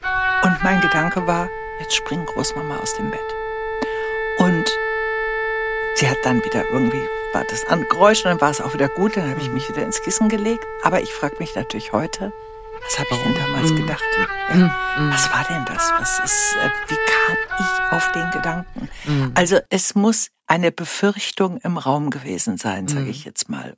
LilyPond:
\new Staff \with { instrumentName = "oboe" } { \time 4/4 \tempo 4 = 103 fis'4 g'4 a'2~ | a'1~ | a'1~ | a'1~ |
a'1~ | a'2 b'2 | a'8 g'8 fis'2 e'8 fis'8 | gis'4 a'4 fis'2 | }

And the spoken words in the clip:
Und mein Gedanke war, jetzt springt Großmama aus dem Bett. Und sie hat dann wieder irgendwie, war das an Geräusch und dann war es auch wieder gut, dann habe ich Mhm. mich wieder ins Kissen gelegt. Aber ich frage mich natürlich heute, was habe ich denn damals Mhm. gedacht? Ja. Mhm. Mhm. Was war denn das? Was ist, äh, wie kam ich auf den Gedanken? Also es muss eine Befürchtung im Raum gewesen sein, sage ich jetzt mal.